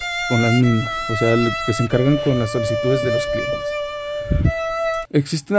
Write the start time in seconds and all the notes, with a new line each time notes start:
0.00 F5
0.63 E5
1.89 D5
4.44 E5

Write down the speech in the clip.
con las mismas, o sea, que se encargan con las solicitudes de los clientes. Existen